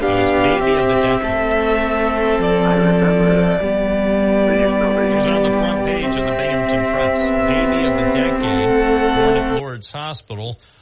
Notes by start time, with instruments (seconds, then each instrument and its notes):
0.00 cello B3, viola D4, violin G4 F5
0.58 viola C4, cello C4, violin E5
1.21 cello A3, violin A4
2.38 cello F3, violin D5
3.59 cello G3, viola B3, violin G4
6.00 cello C4, viola C4, violin E5
7.19 cello B3
8.40 cello A3, violin A4 F#5